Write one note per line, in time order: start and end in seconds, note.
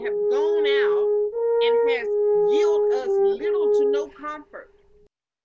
0.00 1.32 G#4
1.32 1.99 A#4
1.99 3.00 G#4
3.03 3.37 G4
3.39 4.07 G#4